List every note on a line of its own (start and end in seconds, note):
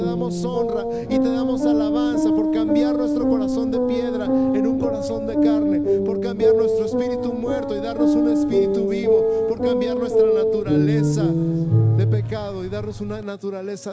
0.00 0.53 F3
0.53 1.06 A#3
1.09 1.59 C4
1.59 2.12 D4
2.13 2.66 D#4
2.67 3.20 D4
3.21 3.72 C4
3.72 4.25 B3
4.26 4.79 C4
4.80 5.33 C#4
5.33 5.84 D4
5.84 6.37 G3
6.39 6.91 A3
6.91 7.44 B3
7.46 7.96 C#4
7.96 8.50 D4
8.51 9.03 G3
9.03 9.56 A3
9.59 10.10 B3
10.10 10.63 A3
10.66 11.16 D3
11.16 11.69 E3
11.69 12.22 A2